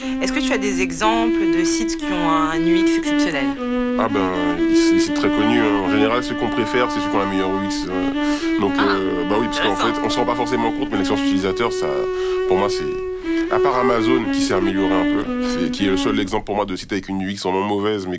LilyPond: \new Staff \with { instrumentName = "viola" } { \time 4/4 \tempo 4 = 118 c'2 e'2 | d'4 e'4 d'8 cis'8 b4 | cis'8 d'8 e'4 d'4. cis'8 | d'2.~ d'8 cis'8 |
d'8 e'8 cis'8 d'2~ d'8~ | d'4. cis'4 fis'4.~ | fis'2 e'8 fis'8 g'8 e'8 | cis'8 fis'16 e'16 d'4 b4 cis'4 | }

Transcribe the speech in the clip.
Est-ce que tu as des exemples de sites qui ont un UX exceptionnel? Ah ben, c'est des sites très connus. hein. En général, ceux qu'on préfère, c'est ceux qui ont la meilleure UX. euh. Donc, Ah, euh, bah oui, parce qu'en fait, on se rend pas forcément compte, mais l'expérience utilisateur, ça, pour moi, c'est à part Amazon qui s'est amélioré un peu, qui est le seul exemple pour moi de site avec une UX vraiment mauvaise, mais